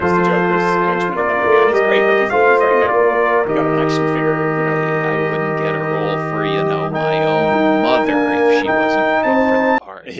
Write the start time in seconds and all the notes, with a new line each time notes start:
0.00 F3 F4 A4 C5
1.15 A#3 A#4 D5
1.45 A3
1.71 G3 G4 D#5
2.29 A3 F4 C5 F5
2.59 D#5
2.87 A#3 A#4 D5
3.45 D#3 G4 D#5
6.33 G4
6.92 D#4 A#4 G5
7.51 D#4
8.06 A#3 D4 G#5
8.64 D#4 G5
9.23 C4 C5 A5